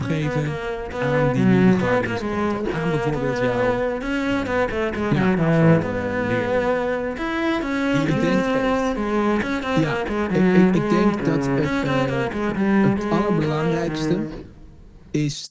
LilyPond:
\new Staff \with { instrumentName = "cello" } { \time 4/4 \tempo 4 = 134 cis'8 b8 ais4 b4 fis4 | b8 ais8 gis4 ais4 b4~ | b4 cis'4 b8 a8 gis8 fis8 | e4 b2. |
e'4 cis'4 c'2 | gis4 cis'8 c'8 ais8 gis8 fis4 | gis4 cis4 cis'8 c'8 ais8 gis8 | g4 gis4 ais4 dis4 | }